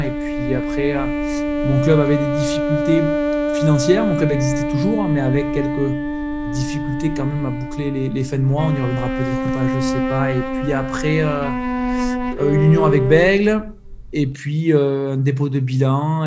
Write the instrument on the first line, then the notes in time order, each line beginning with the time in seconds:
viola
0.00 D4
8.55 C4
11.41 B3
12.37 G3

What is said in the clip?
Et puis après, mon club avait des difficultés financières, mon club existait toujours, mais avec quelques difficulté quand même à boucler les, fins de mois. On y reviendra peut-être ou pas, je ne sais pas. Et puis après, euh, euh, une union avec Bègle. Et puis euh, un dépôt de bilan.